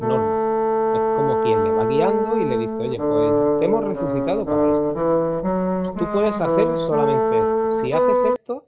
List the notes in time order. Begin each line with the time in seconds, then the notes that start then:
0.00 A3
2.97 D3
3.93 C#3
4.45 D3
4.94 E3
5.42 F#3
5.95 G#3
6.41 E3
6.90 A3
7.90 B3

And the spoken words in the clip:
normas. Es como quien le va guiando y le dice, oye, pues te hemos resucitado para esto. Tú puedes hacer solamente esto. Si haces esto,